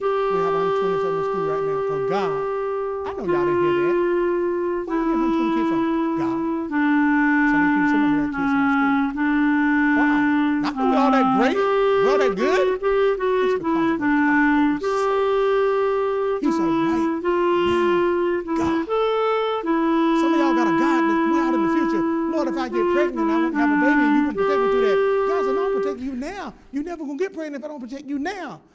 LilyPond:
\new Staff \with { instrumentName = "clarinet" } { \time 4/4 \tempo 4 = 74 g'1 | f'2 e'2~ | e'16 d'2 cis'4 d'8.~ | d'4~ d'16 c'4 g'4 fis'8 g'16~ |
g'16 fis'8 e'8 d'4 g'4.~ g'16~ | g'16 e'4 f'4. e'8 a'8.~ | a'16 e'2.~ e'8. | f'8 e'8 d'4 g'2 | }